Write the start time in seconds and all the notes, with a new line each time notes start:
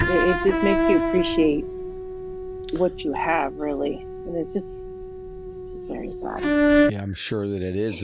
0.00 F4
0.50 E4
1.45 F#4
6.43 D4